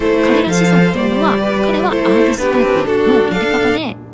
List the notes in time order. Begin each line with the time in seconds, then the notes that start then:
0.00 A3 E4 A4 C5
0.23 B4
0.46 F3 A4 C5 F5
0.94 G3 G4 D5
1.40 B4
1.89 A3 E4 A4 C5
2.37 B3 D4 G4 B4
2.62 C4
2.85 D4 F#4 A4
3.31 A4 F5